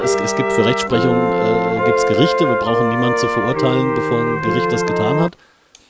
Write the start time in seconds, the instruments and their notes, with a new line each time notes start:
0.00 tuba G3, trombone G4, horn A#4, trumpet E5
0.87 tuba F3, trombone C4, horn A4, trumpet F5
1.77 tuba A3, trombone F4, horn C5
2.65 tuba A#3, horn A#4, trumpet D5
3.52 tuba D#3, trombone G4, trumpet C5
4.42 tuba F3, trombone F4, horn A4
4.85 trombone D#4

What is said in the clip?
Es, es gibt für Rechtsprechung äh, gibt's Gerichte. Wir brauchen niemanden zu verurteilen, bevor ein Gericht das getan hat.